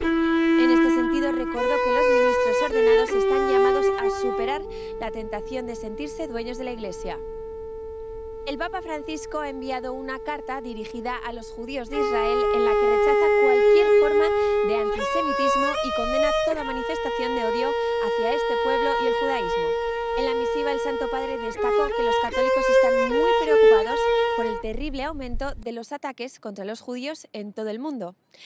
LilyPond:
\new Staff \with { instrumentName = "violin" } { \time 4/4 \tempo 4 = 78 e'2 b'4. a'8 | g'2 a'2~ | a'1~ | a'2.~ a'8 gis'8~ |
gis'2.~ gis'8 cis''8~ | cis''8 dis''4 ais'2~ ais'8~ | ais'1 | gis'8 ais'8 c''4 ais'8 a'8 ais'4 | }